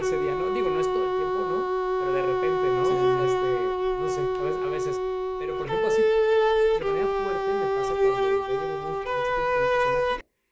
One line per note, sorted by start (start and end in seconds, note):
0.00 5.66 F#4
5.68 6.81 A4
6.81 9.05 G4
9.05 10.18 B4